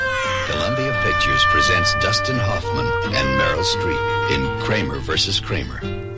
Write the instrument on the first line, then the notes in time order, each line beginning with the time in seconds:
oboe
0.00 C5
0.47 D5
2.62 A#4
3.11 C5
3.56 A#4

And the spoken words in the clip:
Columbia Pictures presents Dustin Hoffman and Meryl Streep in Kramer versus Kramer.